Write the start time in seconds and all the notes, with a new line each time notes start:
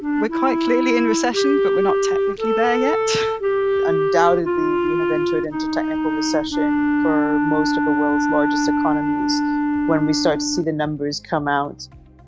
0.00 D4
0.28 E4
1.32 G4
2.37 A4
3.39 G4
4.42 F4
5.47 D#4
6.48 D4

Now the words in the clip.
we're quite clearly in recession, but we're not technically there yet. Undoubtedly, we have entered into technical recession for most of the world's largest economies when we start to see the numbers come out.